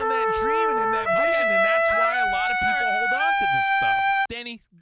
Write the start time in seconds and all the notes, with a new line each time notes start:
0.00 A4
1.05 E5
2.12 F#5
3.19 G5